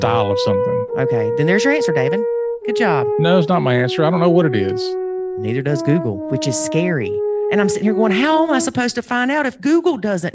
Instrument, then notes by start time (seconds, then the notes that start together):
horn
0.00 B4
0.89 A#4
2.61 G#4
3.50 F#4
5.67 E4
6.10 D#4
6.97 G#4
7.82 F#4
8.29 E4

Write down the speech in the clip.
style of something. Okay, then there's your answer, David. Good job. No, it's not my answer. I don't know what it is. Neither does Google, which is scary. And I'm sitting here going, how am I supposed to find out if Google doesn't